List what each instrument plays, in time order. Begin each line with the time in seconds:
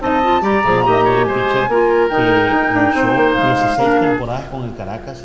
0.00 bassoon C4, clarinet D#4, oboe D#5, flute A5
0.22 clarinet F4
0.41 bassoon G3, clarinet G4, oboe D5, flute A#5
0.63 bassoon F3, clarinet G#4
0.83 bassoon D#3, clarinet G4, oboe D#5
1.04 oboe C#5
1.23 bassoon G#3, oboe C5, flute G#5
1.67 bassoon A#3, clarinet F4, oboe A#4
2.09 bassoon D#3, clarinet D#4, flute G5
2.51 bassoon D#4
2.73 bassoon D4
2.94 bassoon C4, oboe C5
3.16 bassoon A#3
3.33 bassoon G#3, flute F5
3.76 bassoon A#3, clarinet D4, oboe A#4
4.02 oboe G#4